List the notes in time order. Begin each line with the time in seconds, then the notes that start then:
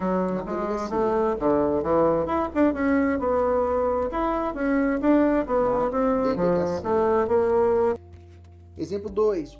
0.00 F#3
0.46 G#3
0.89 A3
1.39 D3
1.82 E3
2.26 E4
2.54 D4
2.73 C#4
3.19 B3
4.11 E4
4.54 C#4
5.00 D4
5.46 B3
5.91 C4
6.36 F3
6.83 A3
7.27 A#3